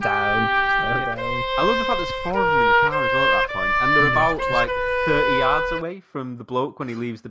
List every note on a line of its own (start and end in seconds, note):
0.00 1.17 G4
1.17 2.33 C5
2.34 2.91 A#4
2.91 3.47 C5
3.47 4.35 D5
4.38 4.67 C5
4.67 5.81 B4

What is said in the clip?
down. Slow Yeah. down. I love the fact there's four of them in the car as well at that point, and they're about like 30 yards away from the bloke when he leaves the